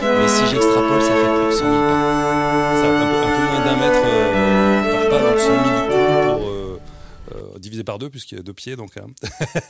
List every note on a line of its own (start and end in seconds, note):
0.00 0.52 G#3
0.00 0.53 B3
0.00 0.53 B4
0.00 0.53 E5
0.53 1.58 A3
0.53 1.57 E4
0.53 3.79 A4
0.53 1.57 C#5
1.57 3.27 D3
1.57 5.09 D4
1.57 4.32 F#5
3.27 3.53 D4
3.55 3.79 C#4
3.79 4.05 B3
3.79 4.84 B4
4.06 4.32 A3
4.32 4.83 G3
4.32 5.10 E5
4.83 5.88 A3
4.83 6.41 A4
5.10 5.20 C#4
5.10 5.36 D5
5.20 5.33 B3
5.36 5.88 C#4
5.36 5.88 E5
5.88 6.40 D3
5.88 6.40 F#4
5.88 6.41 D5